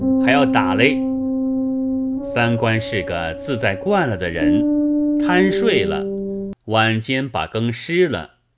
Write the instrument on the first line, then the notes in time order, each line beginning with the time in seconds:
tuba
0.00 C4
2.17 C#4
4.38 D4
5.46 G3